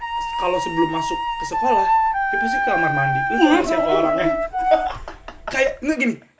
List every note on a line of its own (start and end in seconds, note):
0.00 1.50 A#5
1.51 2.13 A5
2.13 3.63 G5
3.63 4.49 E5
4.50 4.93 F#5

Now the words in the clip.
kalau sebelum masuk ke sekolah dia pasti ke kamar mandi lu tau gak siapa orangnya kayak nggak gini